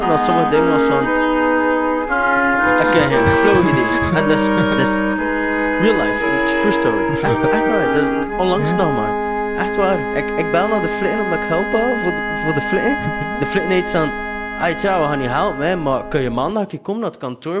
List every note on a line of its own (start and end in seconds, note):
0.00 0.52 G#3
0.00 0.51 B3
0.00 2.07 D#4
0.00 3.10 G#4
0.51 1.04 A#3
0.51 1.02 C#4
1.02 2.07 B3
1.02 2.06 D#4
2.06 2.57 C#4
2.06 2.59 C#4
2.06 3.11 F4
2.57 3.08 B3
2.57 3.09 D#4
3.08 3.60 A#3
3.08 4.11 E4
3.08 3.62 G4
3.08 5.17 C#5
3.62 4.14 G#3
3.62 4.12 G#4
4.11 5.17 G3
4.11 6.18 D#4
4.11 5.15 A#4
5.17 6.20 G#3
5.17 7.22 G#4
5.17 6.19 B4
6.19 7.22 C#3
6.19 7.22 E4
6.19 7.74 A#4
7.22 8.26 D#3
7.22 7.77 D#4
7.22 8.25 G4
7.79 8.30 C#4
7.79 11.39 G#4
8.26 16.52 G#3
8.26 16.52 C4
8.26 16.52 G#4
11.39 16.52 D#5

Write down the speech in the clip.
En dan sommige dingen was van, ik heb geen flow idee. En dat is, dat is real life, true story. Echt, waar. echt waar, dat is onlangs nog maar. Echt waar. Ik, ik bel naar de flitten omdat ik help heb voor de, voor de flitten. De flitten heeft van, ah ja, we gaan niet helpen, maar kun je maandag keer komen naar het kantoor,